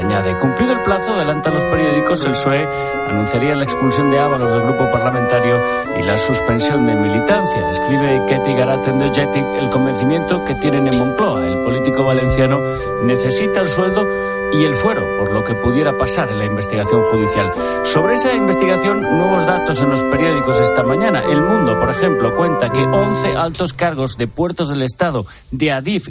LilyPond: <<
  \new Staff \with { instrumentName = "trumpet" } { \time 4/4 \tempo 4 = 82 cis''2 dis''4 f''4~ | f''4 cis''4 fis''4 d''4 | e''4 fis''4 a''4 g''4~ | g''2.~ g''8 e''8~ |
e''4. d''2~ d''8~ | d''2. c''4 | d''4 e''4 g''4 e''4 | f''8 e''8 d''2 c''4 | }
  \new Staff \with { instrumentName = "horn" } { \time 4/4 ais'2 c''4 cis''4~ | cis''4 gis'4 cis''4 b'4 | a'2. b'4~ | b'2~ b'8 d''4 c''8~ |
c''4. b'2~ b'8~ | b'2. a'4 | g'1 | c''2 b'4 g'4 | }
  \new Staff \with { instrumentName = "trombone" } { \time 4/4 fis'2. gis'4~ | gis'4 f'4 fis'2 | e'4 d'2.~ | d'2~ d'8 g'4.~ |
g'1~ | g'2. e'8 f'8 | e'8 d'8 c'4 d'4 c'4~ | c'4 a'4 g'8 f'8 e'4 | }
  \new Staff \with { instrumentName = "tuba" } { \time 4/4 fis2 f8 dis8 cis4 | cis'4 b4 ais4 b4 | cis'4 d'4 fis4 g4~ | g2~ g8 b4 c'8~ |
c'8 c4 g2~ g8~ | g2. a4 | b4 c'4 b4 c'8 b8 | a8 g8 f4 g4 c4 | }
>>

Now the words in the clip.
Añade, cumplido el plazo, adelanta los periódicos, el PSOE anunciaría la expulsión de Ábalos del grupo parlamentario y la suspensión de militancia. Escribe Ketty Garaten de Jetic el convencimiento que tienen en Moncloa. El político valenciano necesita el sueldo y el fuero, por lo que pudiera pasar en la investigación judicial. Sobre esa investigación, nuevos datos en los periódicos esta mañana. El Mundo, por ejemplo, cuenta que 11 altos cargos de puertos del Estado, de Adif